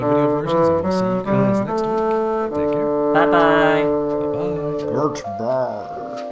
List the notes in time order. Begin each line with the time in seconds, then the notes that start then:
0.00 D3
0.44 E3
0.82 F#3
1.24 G3
1.66 A3
2.49 D3